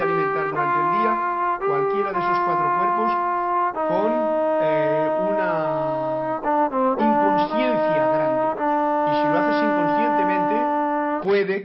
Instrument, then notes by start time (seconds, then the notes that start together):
trombone
0.00 G4
0.55 F4
1.60 G4
2.13 F4
3.74 D#4
6.43 D4
6.70 C4
6.98 D4
7.49 D#4
8.56 D4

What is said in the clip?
alimentar durante el día cualquiera de esos cuatro cuerpos con eh, una inconsciencia grande. Y si lo haces inconscientemente, puede